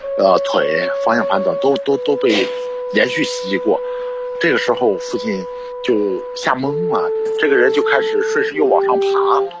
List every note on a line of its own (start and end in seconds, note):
0.00 1.86 C#5
1.86 6.62 B4
6.64 8.53 A4
8.53 9.48 G4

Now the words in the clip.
呃腿、方向盘等都都都被连续袭击过。这个时候，我父亲就吓懵了，这个人就开始顺势又往上爬。